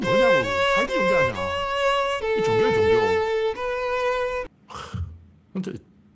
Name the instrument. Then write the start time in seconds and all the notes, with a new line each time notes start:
violin
0.03 C5
0.43 C#5
0.88 C5
1.35 C#5
2.21 A4
3.55 B4